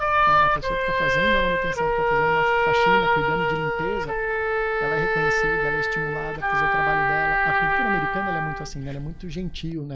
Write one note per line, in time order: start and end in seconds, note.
0.00 0.58 D5
0.62 1.76 C5
1.76 4.06 A#4
4.07 6.38 A4
6.41 8.72 G4